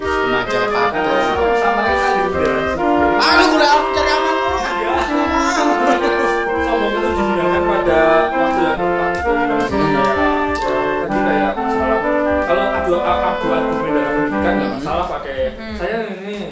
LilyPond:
<<
  \new Staff \with { instrumentName = "flute" } { \time 4/4 \tempo 4 = 130 dis''4. f''8 g''4 f''4 | g''4 dis''4 f''4 g''8 gis''8 | ais''2 a''2 | f''4 g''2 a''4~ |
a''4 g''2 f''4~ | f''4 ais''4 a''2 | g''4 fis''8 e''8 d''4 e''4 | d''4 c''2 b'4 | }
  \new Staff \with { instrumentName = "oboe" } { \time 4/4 ais'4 c''8 d''8 dis''4 d''4~ | d''4 c''4 ais'2 | c''2. e''4 | a'4 d''4 c''4. ais'8 |
c''8 a'8 d''4 c''8 ais'8 a'4 | ais'8 c''8 d''2 c''4 | b'4 a'4. g'4. | b'2 a'4 g'4 | }
  \new Staff \with { instrumentName = "clarinet" } { \time 4/4 g'4 gis'4 ais'2 | g'2 f'4 dis'8 f'8 | g'2 f'4 e'4 | f'2 e'4 f'4~ |
f'2 e'4 f'4 | d'4 g'2 fis'4 | d'4 c'4 d'4 c'4 | b4 c'4 d'2 | }
  \new Staff \with { instrumentName = "bassoon" } { \time 4/4 dis'4 gis4 dis'4 ais4 | b4 c'4 d'4 dis'4 | e'2 f'8 e'8 d'8 cis'8 | d'8 c'8 ais2 a8 g8 |
f4 ais4 c'4 f4 | ais8 a8 g4 d'4 d4 | g4 a4 b4 c'4 | gis4 a4 d4 g4 | }
>>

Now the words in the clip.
ya majalah patung. sama, sama kayak tadi udah jadi Ah lu kuliah cari aman mulu ah. enggak Nggak mau ah. Sombong itu digunakan pada waktu yang tepat itu mungkin misalnya Hmm. kayak yang tadi kayak masalah kalau adu adu argumen dalam pendidikan nggak Hmm. masalah pakai Hmm. saya ini